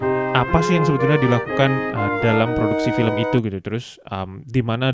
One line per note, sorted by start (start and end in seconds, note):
0.00 0.47 C3
0.00 0.47 D#4
0.00 0.48 G4
0.00 0.98 C5
0.47 0.96 F3
0.47 1.20 F4
0.47 0.97 G#4
0.97 1.48 A#3
0.97 1.45 A#4
0.97 1.45 D5
1.20 1.45 G4
1.45 1.94 C4
1.45 1.93 D#4
1.45 1.95 G#4
1.45 1.94 D#5
1.94 2.18 D4
1.94 2.19 F4
1.94 2.92 A#4
1.94 2.44 F5
2.20 2.45 A#3
2.20 2.42 D4
2.42 3.38 D#4
2.42 3.38 F#5
2.92 3.38 B4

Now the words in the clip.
apa sih yang sebetulnya dilakukan uh, dalam produksi film itu gitu terus um, di mana